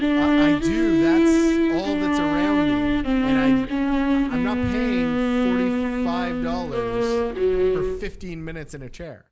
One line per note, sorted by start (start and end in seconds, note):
0.00 0.60 D4
0.60 1.83 E4
1.85 3.04 D4
3.04 3.65 C4
3.69 4.30 C#4
4.30 6.72 B3
6.72 7.34 A#3
7.36 7.98 F#3